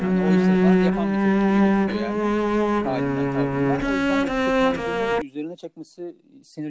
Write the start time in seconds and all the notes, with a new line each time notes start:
0.00 F#3
0.92 G3
1.91 G#3
2.84 C#3
3.81 C#4
4.27 C4
4.75 A#3